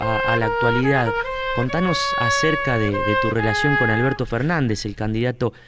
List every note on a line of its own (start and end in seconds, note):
0.00 0.40 C5
0.40 0.82 A#4
0.83 1.04 G#4
1.04 1.23 A#4
1.23 1.65 C5
1.68 2.92 C#5
2.92 3.34 C5
3.37 4.21 G#4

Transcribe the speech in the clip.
a, a la actualidad, contanos acerca de, de tu relación con Alberto Fernández, el candidato